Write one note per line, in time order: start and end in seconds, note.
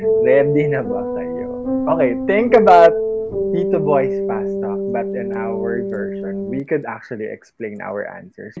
0.00 0.82 A3
0.84 1.64 B3
1.64 2.46 C4
2.48 3.30 A3
3.31 6.60 G3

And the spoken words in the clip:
Ready na ba kayo? Okay, think about Tito Boy's Fast Talk, but in our version, we could actually explain our answers.